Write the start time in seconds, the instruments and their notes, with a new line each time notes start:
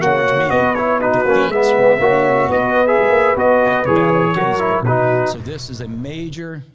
0.00 tuba A#3, trombone F#4, horn C#5, trumpet F#5
0.50 tuba B3, horn B4, trumpet D#5
0.74 trombone E4, trumpet C#5
1.00 trombone D#4, horn F#4, trumpet B4
1.24 tuba A#3, trombone C#4
1.48 tuba G#3, trombone B3, horn B4, trumpet E5
1.98 tuba A#3, trombone F#4, horn C#5
2.48 tuba B3, horn B4, trumpet D#5
2.86 trombone G#4, trumpet E5
2.99 tuba G#3
3.09 tuba A#3
3.36 tuba B3, trombone F#4, trumpet D#5
3.85 tuba E3, trombone G#4, trumpet C#5
4.35 tuba F#3, trombone F#4, horn A#4
4.58 trombone E4
4.81 tuba B2, trombone D#4, horn F#4, trumpet B4